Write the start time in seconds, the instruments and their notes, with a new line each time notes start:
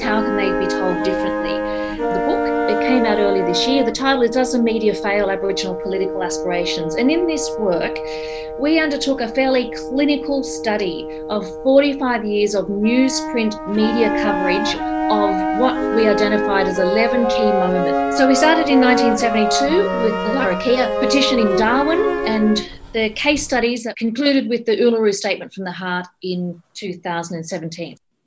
0.00 bassoon C4, cello D#4, horn G#4, flute G#5
0.98 bassoon G#3, horn C5
1.97 bassoon A#3, cello D4, horn A#4, flute F5
3.93 bassoon D#3, cello D#4, flute G5
12.81 bassoon D#4
13.75 bassoon D4, cello F4, flute G#5
14.74 bassoon D#4, cello D#4, flute F#5
15.72 bassoon C4, horn G#4, flute G#5
16.73 bassoon G#3, cello G#4, horn C5
17.20 flute F#5
17.70 bassoon C#4, horn C#5, flute F5
18.21 bassoon C4
18.68 bassoon A#3, cello C#4, flute F#5
19.18 bassoon G#3, cello G#4, flute F5
19.66 bassoon F#3, cello A#4, flute D#5
20.66 bassoon G#3, cello G#4, horn C5
21.38 cello F#4
21.64 bassoon C#3, cello F4, horn G#4, flute C#5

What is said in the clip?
How can they be told differently? the book. It came out earlier this year. The title is Does the Media Fail Aboriginal Political Aspirations? And in this work, we undertook a fairly clinical study of 45 years of newsprint media coverage of what we identified as 11 key moments. So we started in 1972 with the Larrakia petition in Darwin and the case studies that concluded with the Uluru Statement from the Heart in 2017